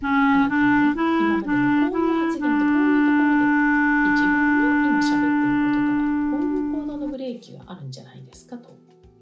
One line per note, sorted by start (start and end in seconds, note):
0.02 0.48 C#4
0.48 0.95 D4
0.95 1.42 E4
1.44 1.90 D4
1.90 2.37 E4
2.37 7.13 D4